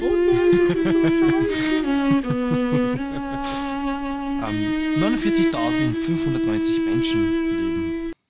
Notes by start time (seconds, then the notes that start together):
0.00 F4
0.74 E4
1.49 D#4
1.83 C#4
2.24 B3
2.97 C#4
4.46 D#4
5.21 E4
5.54 D#4
5.92 E4